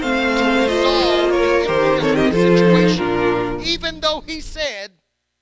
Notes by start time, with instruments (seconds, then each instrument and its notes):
0.00 cello A3, viola C4, violin C5 F5
0.67 viola F4, violin D#5
1.03 cello A#3
1.30 violin A#4 C#5
1.66 cello D#3, viola G4, violin C5
1.99 viola C4, violin A4 C#5
2.14 violin G4 D#5
2.30 cello F3, viola F4, violin A4 C5
2.66 viola D#4
2.96 cello A#2, viola D4, violin F4 A#4